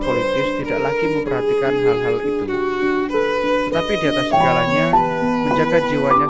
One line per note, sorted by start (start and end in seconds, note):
0.01 0.63 C5
0.64 1.25 A#4
1.25 2.47 G#4
2.47 3.09 F#4
3.09 3.71 B4
3.73 4.31 D#5
4.31 4.93 C#5
4.95 6.19 B4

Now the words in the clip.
politis tidak lagi memperhatikan hal-hal itu. Tetapi di atas segalanya, menjaga jiwanya